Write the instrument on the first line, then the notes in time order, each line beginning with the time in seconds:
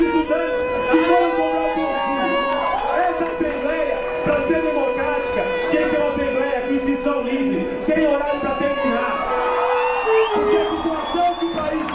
violin
0.00 A#4
0.25 B4
1.76 C#5
2.78 B4
8.26 C#5
9.28 B4
10.04 A4
10.29 G#4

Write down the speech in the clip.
estudantes que foram cobrar o consumo. Essa assembleia, para ser democrática, tinha que ser uma assembleia com inscrição livre, sem horário para terminar. Porque a situação que o país